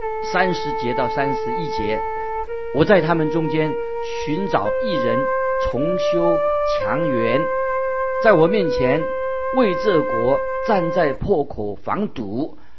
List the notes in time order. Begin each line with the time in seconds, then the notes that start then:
0.00 A4
2.47 A#4
4.64 C5
5.74 D5
6.79 C5
8.44 B4
8.98 C5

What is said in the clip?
三十节到三十一节，我在他们中间寻找一人重修墙垣，在我面前为这国站在破口防堵，